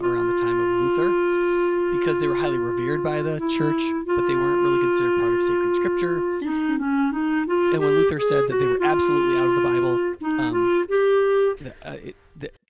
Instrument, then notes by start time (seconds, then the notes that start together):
clarinet
0.00 F4
3.37 E4
4.05 F4
6.43 D#4
6.77 C#4
7.12 D#4
7.46 F4
7.78 G4
8.16 G#4
8.49 F#4
8.78 F4
10.20 D#4
10.51 F4
10.87 G4